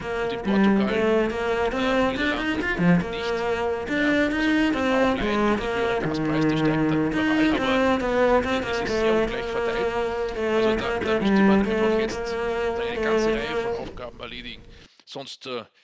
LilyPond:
\new Staff \with { instrumentName = "cello" } { \time 4/4 \tempo 4 = 139 ais4 g4 a4 ais4 | c'4 d'8 dis'8 f'8 f8 ais4~ | ais4 d'4 dis'4 c'4 | gis4 ais4 dis2~ |
dis8 dis'4 c'4 b4 c'8 | ais8 a4 ais2~ ais8 | a4 ais8 a8 g4 a4 | ais2 a4 ais4 | }